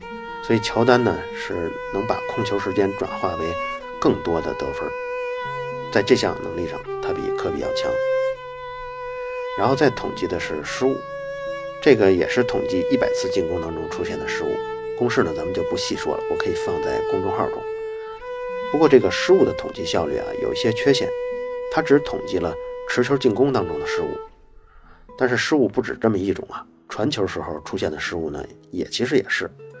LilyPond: \new Staff \with { instrumentName = "violin" } { \time 4/4 \tempo 4 = 79 ais'2 b'2 | cis''4 b'2.~ | b'4 g'4 c''4 b'4~ | b'2 cis''2 |
b'2 a'2 | b'4 a'2. | b'4 c''4 b'2~ | b'2. a'4 | }